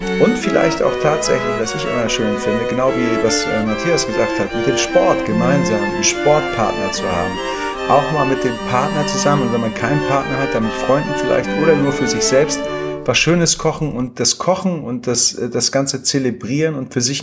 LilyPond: <<
  \new Staff \with { instrumentName = "violin" } { \time 4/4 \tempo 4 = 147 fis''4 e''4 dis''4 e''4 | fis''8 e''8 dis''2 e''4 | f''4 g''4 a''4 g''4~ | g''4 a''2 f''4~ |
f''16 a''8. ais''2 a''4~ | a''8 ais''2.~ ais''8 | a''4 g''4 a''2 | g''4 fis''4 e''8 d''4. | }
  \new Staff \with { instrumentName = "violin" } { \time 4/4 a'4 gis'8 ais'8 b'2 | cis''4 b'2 a'4~ | a'4 c''2 d''4 | c''2. d''4~ |
d''2 c''8 ais'8 dis''4 | d''1~ | d''8 c''8 ais'4 dis''4 d''4 | b'4 a'2. | }
  \new Staff \with { instrumentName = "viola" } { \time 4/4 cis'8 dis'8 e'4 fis'4 gis'4 | fis'2. e'4 | d'4 g'4 f'8 e'8 f'4 | e'4 f'2.~ |
f'4 ais4 g'2 | fis'4 g'2. | fis'4 g'2 fis'4 | d'2 cis'4 fis'4 | }
  \new Staff \with { instrumentName = "cello" } { \time 4/4 fis4 cis'4 b8 a8 gis4 | ais4 b2 cis'4 | d'4 e'4 f'4 ais4 | c'4 f4 f'8 e'8 d'8 c'8 |
ais8 a8 g8 f'8 e'8 d'8 c'4 | d'4 g2. | d'4 dis'8 d'8 c'4 d'4 | g4 a2 d4 | }
>>